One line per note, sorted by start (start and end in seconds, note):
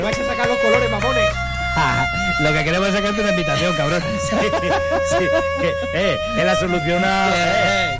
0.02 0.98 C#5
0.98 1.32 D#5
1.33 2.66 F5
2.66 4.00 D#5
4.01 6.00 C#5
6.00 6.66 D#5
6.67 7.98 F5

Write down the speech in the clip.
vais a sacar los colores, mamones. Lo que queremos es sacarte una invitación, cabrón. Sí, sí, que, eh, él ha solucionado, Eh, eh,